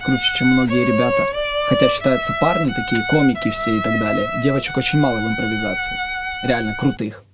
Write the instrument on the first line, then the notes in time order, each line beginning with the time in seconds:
violin
0.00 F#5
0.69 C#5
1.33 D5
2.00 E5
2.68 F#5
3.34 E5
4.65 F#5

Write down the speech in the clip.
круче, чем многие ребята. Хотя считаются парни такие, комики все и так далее. Девочек очень мало в импровизации. Реально крутых.